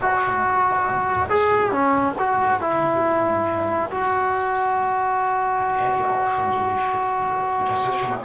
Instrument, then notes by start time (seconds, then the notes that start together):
trombone
0.01 F#4
1.29 G#4
1.71 C#4
2.18 F#4
2.60 E4
3.90 F#4